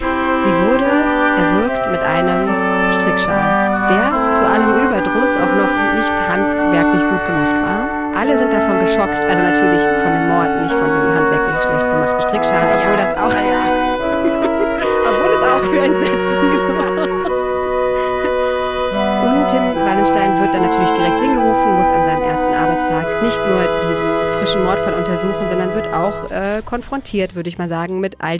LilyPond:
<<
  \new Staff \with { instrumentName = "flute" } { \time 4/4 \tempo 4 = 73 c''4 d''4 e''4 d''4~ | d''4 c''4 b'4 a'4~ | a'2 e''4 fis''4~ | fis''4 cis''4 dis''4 e''4 |
fis''4 e''4 dis''4 cis''4~ | cis''4 dis''2 e''4 | g''4 fis''8 g''16 a''16 g''4 fis''4 | e''1 | }
  \new Staff \with { instrumentName = "oboe" } { \time 4/4 g'2. a'4 | g'8 fis'8 e'8 fis'8 g'2 | fis'2 a'2~ | a'4 fis'2 gis'4 |
b'4. ais'8 b'4 ais'4~ | ais'4 b'2.~ | b'4 c''4 b'2~ | b'1 | }
  \new Staff \with { instrumentName = "clarinet" } { \time 4/4 e'4 d'4 c'2 | b4 c'4 d'2~ | d'2 cis'4 d'4 | cis'2 b2 |
dis'4 e'4 fis'2~ | fis'2. b4 | e'2. dis'4 | gis'1 | }
  \new Staff \with { instrumentName = "bassoon" } { \time 4/4 c'4 b4 c'4 fis4 | g4 a4 b8 c'8 d'4~ | d'2 a4 d4~ | d4 ais4 b4 e4 |
b,4 cis4 dis8 e8 fis4~ | fis4 b2 g8 fis8 | e4 a4 b2 | e1 | }
>>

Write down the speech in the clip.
Sie wurde erwürgt mit einem Strickschal, der zu allem Überdruss auch noch nicht handwerklich gut gemacht war. Alle sind davon geschockt, also natürlich von dem Mord, nicht von dem handwerklich schlecht gemachten Strickschal, ja, obwohl das auch, ja. obwohl es auch für Entsetzen sorgt. Und Tim Wallenstein wird dann natürlich direkt hingerufen, muss an seinem ersten Arbeitstag nicht nur diesen frischen Mordfall untersuchen, sondern wird auch äh, konfrontiert, würde ich mal sagen, mit all